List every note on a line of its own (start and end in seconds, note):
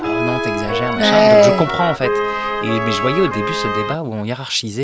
0.00 0.66 E4
0.00 1.00 E4
0.00 0.66 G#4
0.00 0.69 G#5
0.66 1.00 A#3
0.66 0.99 C#5
0.66 1.32 F#5
1.00 1.33 C4
1.00 1.34 D#4
1.00 1.32 D#5
1.32 1.99 C#4
1.32 1.65 E4
1.32 1.65 G#4
1.32 1.98 E5
1.65 1.98 F#4
1.65 2.00 A#4
1.99 2.64 G#3
1.99 3.95 G#4
1.99 2.66 C5
1.99 2.65 D#5
2.64 3.30 C#4
2.64 3.30 C#5
2.64 3.30 E5
3.30 3.95 G#3
3.30 3.95 C5
3.30 3.95 D#5